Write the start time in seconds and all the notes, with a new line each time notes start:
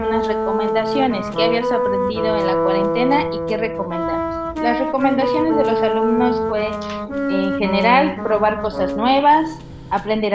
0.00 A3
1.08 G#3
1.33 E3
1.59 B3
2.14 E3
3.89 E4
4.54 D#4
4.97 C#4
5.19 B3
5.48 A3
6.55 G#3
7.08 C#4
7.62 F#3
8.15 G#3
8.70 C#3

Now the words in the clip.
unas recomendaciones que habías aprendido en la cuarentena y qué recomendamos. Las recomendaciones de los alumnos fue, en general, probar cosas nuevas, aprender